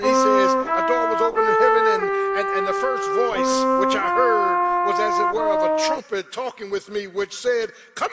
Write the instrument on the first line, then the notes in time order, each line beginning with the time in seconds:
trombone
0.02 C4
0.65 E4
1.35 A4
1.99 G4
3.34 C4
4.01 F4
5.35 D#4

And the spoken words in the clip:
he says, A door was opened in heaven, and, and, and the first voice which I heard was as it were of a trumpet talking with me, which said, Come